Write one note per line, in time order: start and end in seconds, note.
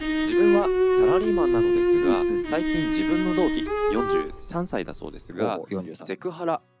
0.00 0.31 D#4
0.31 0.61 F4
0.62 1.23 F#4
1.23 2.44 F4
2.44 3.66 D#4
3.66 3.96 G#4
3.96 4.27 G4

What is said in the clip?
自分はサラリーマンなのですが、うんうん最近自分の同期43歳だそうですがほぼ43セクハラセクハラ